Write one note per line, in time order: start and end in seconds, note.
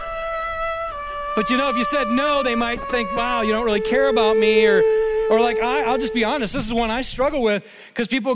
0.00 0.91 E5
0.91 2.76 D5
2.77 3.68 C#5
3.68 6.45 A4